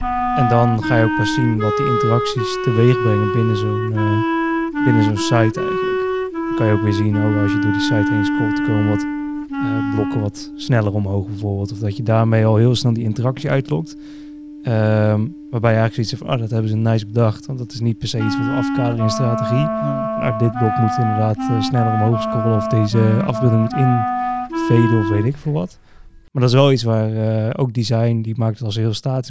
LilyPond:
\new Staff \with { instrumentName = "clarinet" } { \time 4/4 \tempo 4 = 76 b4 dis'4 gis'4 fis'4~ | fis'4 e'4 d'8 e'8 fis'4 | e'4 d'2. | cis'4 d'2.~ |
d'1~ | d'2. cis'4 | a2 b4 c'8 b8 | a4 g8 a8 b4 e'4 | }